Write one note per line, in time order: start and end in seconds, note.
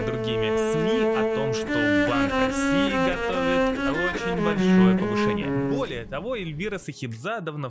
0.00 1.67 A3
1.67 2.09 D4
2.09 2.30 C#4
2.30 2.50 C4
2.50 2.91 C#4
2.91 3.11 C4
3.13 3.33 A#3
3.33 3.75 C4
3.76 3.94 C#4
3.94 4.15 F4
4.17 4.37 A#3
4.37 4.56 G#3
4.56 4.98 F#3
5.00 5.41 G#3
5.41 5.82 C#3